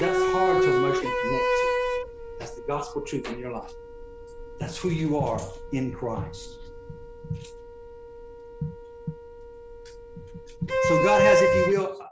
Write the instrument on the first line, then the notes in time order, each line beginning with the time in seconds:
violin
0.00 F#4
1.04 B4
2.02 A#4
10.68 C5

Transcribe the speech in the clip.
that's hard to emotionally connect to. That's the gospel truth in your life. That's who you are in Christ. So God has, if you will,